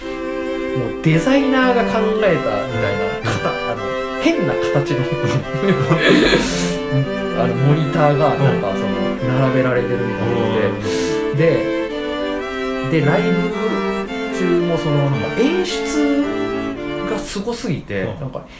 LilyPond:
<<
  \new Staff \with { instrumentName = "violin" } { \time 4/4 \tempo 4 = 111 c''2 d''2 | e''4 f''4 g''4 e''4 | c''4 d''4 e''2 | d''2 e''2 |
d''4 c''4 b'2 | a'4 c''4 d''4 e''4 | f''4 e''4 f''8 e''8 d''4 | g''4 f''4 e''4 d''4 | }
  \new Staff \with { instrumentName = "violin" } { \time 4/4 g'2~ g'8 a'8 b'4 | c''2 d''4 c''4 | a'4 b'4 c''4. ais'8 | a'4 g'4. f'8 g'4~ |
g'8 f'8 e'8 fis'8 g'2 | e'4 a'4. g'4. | a'4 ais'4 a'8 g'8 f'4 | ais'4 a'4 g'4 f'4 | }
  \new Staff \with { instrumentName = "viola" } { \time 4/4 e'2 d'4 g'4~ | g'4 a'4 g'2 | f'2 g'4 c'4~ | c'4 b4 c'4 g8 a8 |
b4 c'4 d'2 | c'8 d'8 e'4 d'4 c'4~ | c'4 g'4 c'4 d'4~ | d'4 cis'8 d'4 cis'8 d'4 | }
  \new Staff \with { instrumentName = "cello" } { \time 4/4 c'2 b4 g4 | c'4 b8 a8 b4 c'4 | f'4 e'8 d'8 c'8 ais8 a8 g8 | f8 d8 g8 f8 e8 d8 c8 f8 |
g4 a4 g2 | a2 b4 c'4 | f4 g4 a4 ais4 | a8 g8 a4 a,4 d4 | }
>>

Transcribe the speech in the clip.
もうデザイナーが考えたみたいな型、あの変な形のあのモニターがなんかその並べられてるみいたいなので、ででライブ中もそのなんか演出がすごすぎて、うん。なんか